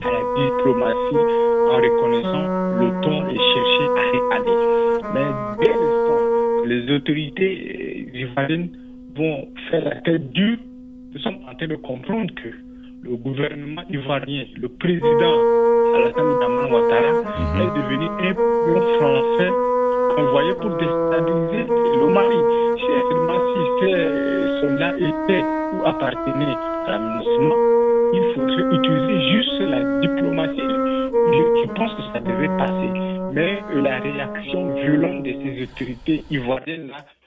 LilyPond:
\new Staff \with { instrumentName = "bassoon" } { \time 4/4 \tempo 4 = 54 b4 ais4 fis4 b4 | ais8 gis8 ais4 b2~ | b1~ | b4. ais4 b8 ais8 gis8~ |
gis8 ais4 b4 e4 ais8~ | ais8 b4 cis'4 dis'4 e'8~ | e'8 ais4 c'4 cis'4 c'8 | ais8 gis8 fis4 gis4 cis4 | }